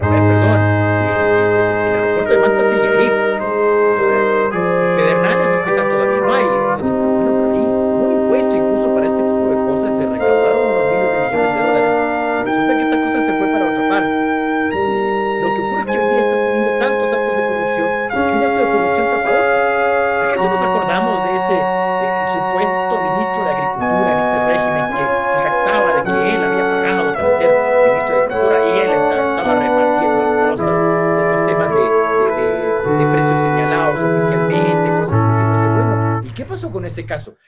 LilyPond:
<<
  \new Staff \with { instrumentName = "trumpet" } { \time 4/4 \tempo 4 = 53 c''2 ais'4 c''4 | d''2 c''2~ | c''4 f''2 g''4~ | g''4 ais''4 gis''2 |
f''2 ais''2~ | ais''4 gis''2 fis''4 | e''4 fis''2 d''4 | cis''8 b'2~ b'8 a'4 | }
  \new Staff \with { instrumentName = "horn" } { \time 4/4 gis'2 ais'4 gis'8 ais'8 | c''4 b'4 g'2~ | g'4 c''4 ais'2~ | ais'2 c''2 |
gis'4 cis''2.~ | cis''4 dis''4 cis''8 b'8 a'4 | b'4 cis''4 b'8 a'8 gis'4 | a'2 gis'4 e'4 | }
  \new Staff \with { instrumentName = "trombone" } { \time 4/4 dis'1 | gis'4 g'8 f'8 dis'2~ | dis'2 d'4 dis'4~ | dis'1 |
cis'4 gis'4 fis'2~ | fis'2 f'4 cis'4 | b4 e'8 d'16 cis'16 d'4 e'4~ | e'4 fis'4 e'8 d'8 cis'4 | }
  \new Staff \with { instrumentName = "tuba" } { \time 4/4 gis,4 gis4 g4 gis8 g8 | f4 g4 c'2~ | c'4 a4 ais4 dis'4~ | dis'4 g4 gis2 |
cis'2 fis2~ | fis4 b4 cis'4 fis4 | gis4 a4 b4 e4 | a4 d4 e4 a,4 | }
>>